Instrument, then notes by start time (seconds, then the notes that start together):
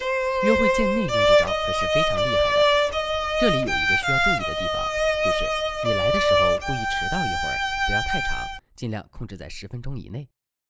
violin
0.00 C5
1.08 D5
1.47 D#5
2.17 D5
2.92 D#5
3.67 G5
4.02 F5
4.39 D#5
5.84 D5
6.61 G5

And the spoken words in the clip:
约会见面用这招可是非常厉害的。这里有一个需要注意的地方，就是你来的时候故意迟到一会儿，不要太长，尽量控制在十分钟以内。